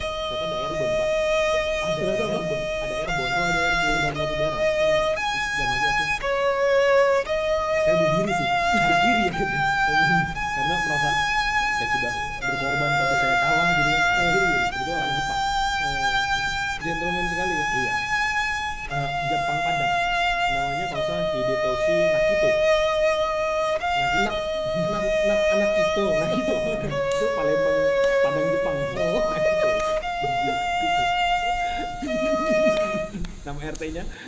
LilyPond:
\new Staff \with { instrumentName = "violin" } { \time 4/4 \tempo 4 = 58 dis''2. f''4 | dis''4 gis''4 cis''4 dis''4 | f''4 g''4 gis''2 | f''2~ f''16 g''4.~ g''16~ |
g''16 gis''2 f''4.~ f''16~ | f''16 dis''2~ dis''8. f''8 dis''8~ | dis''2 cis''2 | dis''4 f''2 dis''4 | }